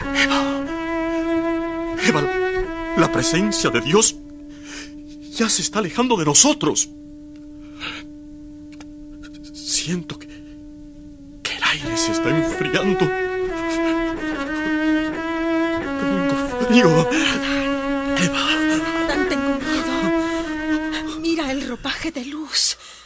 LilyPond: \new Staff \with { instrumentName = "cello" } { \time 4/4 \tempo 4 = 91 cis'4 e'2 fis'4 | e'2 d'2~ | d'1~ | d'1~ |
d'2 e'4 fis'4~ | fis'8 e'4 dis'16 cis'16 dis'4 e'4 | cis'4 b4 cis'2 | dis'8 e'8 fis'16 cis'8 dis'16 e'4 dis'4 | }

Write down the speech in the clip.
Eva. Eva, la presencia de Dios ya se está alejando de nosotros. Siento que, que el aire se está enfriando. Tengo frío. Eva. Adán, tengo miedo. Mira el ropaje de luz.